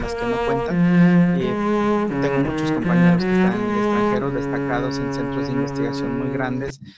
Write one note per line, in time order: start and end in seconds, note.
0.01 0.69 A#3
0.69 1.40 F3
1.41 2.10 G#3
2.10 2.45 C#3
2.46 2.81 D#3
2.84 3.19 F3
3.19 3.52 F#3
3.52 4.20 G#3
4.20 6.67 C#3